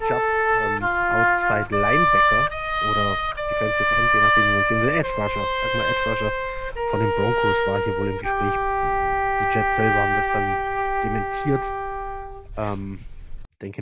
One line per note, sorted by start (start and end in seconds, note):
0.00 0.80 A4
0.80 1.65 F4
1.71 2.50 D5
2.50 3.35 D#5
3.36 5.02 D5
5.02 6.71 C5
6.75 8.23 A#4
8.23 12.45 G4